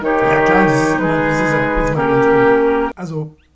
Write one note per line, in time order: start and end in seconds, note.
0.00 0.97 D#3
0.00 1.95 D#4
0.00 1.01 G4
0.00 0.99 C#5
0.98 1.95 G#3
0.98 1.96 G#4
0.98 1.95 B4
1.95 2.91 A#3
1.95 2.92 C#4
1.95 2.92 G4
1.95 2.92 A#4